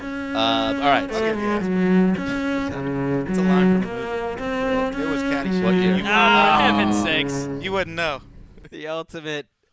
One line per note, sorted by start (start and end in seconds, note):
0.00 1.09 C#4
1.09 1.34 A3
1.34 1.60 G#3
1.60 2.15 F#3
2.17 2.71 C#4
2.71 3.25 C#3
3.28 3.82 F#3
3.83 4.38 A#3
4.38 4.93 C4
4.93 5.44 C#4
5.44 5.99 F#3
6.00 6.52 G#3
6.52 7.06 G#2
7.09 7.63 C#3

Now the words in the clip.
Um, all right. I'll so- give you asthma. what does that mean? It's a line from a movie. Really? It was Caddyshack. What so? You, Oh. for heaven's sakes. you wouldn't know. the ultimate.